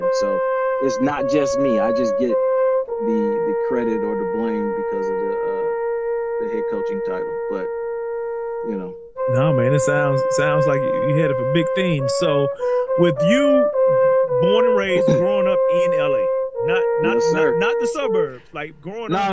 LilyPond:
\new Staff \with { instrumentName = "horn" } { \time 4/4 \tempo 4 = 105 c''2 cis''2 | c''4 ais'2.~ | ais'1~ | ais'1 |
c''1~ | c''4 cis''4 b'8 c''8 d''4 | c''4 b'4 c''2~ | c''4 ais'2~ ais'8 a'8 | }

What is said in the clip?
And so it's not just me. I just get the the credit or the blame because of the uh, the head coaching title. But you know. No, man, it sounds sounds like you headed for big things. So, with you born and raised, growing up in LA. Not not, yes, not not the suburbs, like growing no, up.